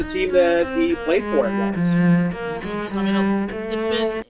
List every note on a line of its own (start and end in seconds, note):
0.00 0.29 D#4
0.29 0.58 C#4
0.61 0.90 C4
0.91 1.18 A#3
1.18 1.44 G#3
1.44 1.73 G3
1.75 2.31 F3
2.31 2.60 A#3
2.63 2.90 G#3
2.90 3.48 G3
3.51 4.22 A3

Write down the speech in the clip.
a team that he played for at once. Mm-hmm. I mean, it's been